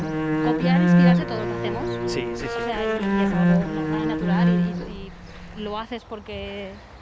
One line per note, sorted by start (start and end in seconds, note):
0.00 0.60 D#3
0.62 1.19 F3
1.19 2.39 A#2
2.42 2.72 A#3
2.75 3.01 A3
3.01 3.31 G3
3.32 3.62 F3
3.63 4.19 D#3
4.19 4.79 F3